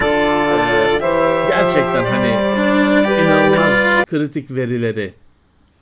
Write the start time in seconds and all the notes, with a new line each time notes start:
0.00 D3 F4 A4 D5
0.99 E3 G4 C5 E5
1.53 F3
2.03 G3 D5
2.56 D4
3.04 G4 B4
3.56 F4